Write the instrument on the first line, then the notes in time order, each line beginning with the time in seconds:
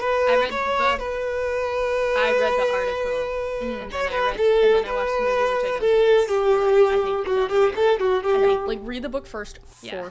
violin
0.00 B4
0.50 C#5
0.99 B4
3.91 C#5
4.10 B4
4.37 A4
4.85 B4
5.80 A4
6.28 G4
7.26 F#4
7.49 G4
7.75 A4
7.99 F#4
8.23 G4